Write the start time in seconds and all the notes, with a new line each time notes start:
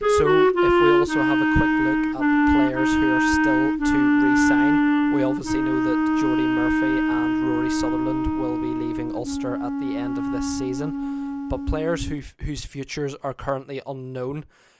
0.01 G#4
0.24 F#4
0.53 F4
1.06 D#4
2.17 D4
2.72 D#4
3.77 D4
5.43 D#4
9.21 C#4